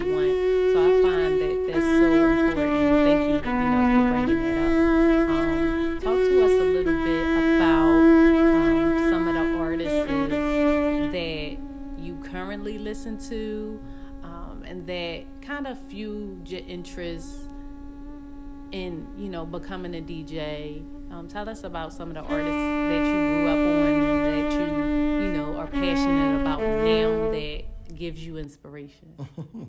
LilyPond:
\new Staff \with { instrumentName = "viola" } { \time 4/4 \tempo 4 = 70 fis'2 e'4 d'4 | b4 e'2 fis'4 | e'2.~ e'8 d'16 cis'16 | d'4 cis'2.~ |
cis'1~ | cis'1~ | cis'2 d'2~ | d'2 cis'4 a4 | }